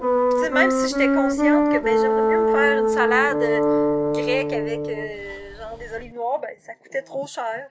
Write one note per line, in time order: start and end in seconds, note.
0.00 0.45 B3
0.50 0.90 C4
0.90 1.35 C#4
1.36 1.81 D4
1.81 3.28 A3
3.28 5.09 D3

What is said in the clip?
Puis tu sais, même si j'étais consciente que ben j'aimerais mieux me faire une salade euh, grecque avec euh, genre des olives noires, ben ça coûtait trop cher.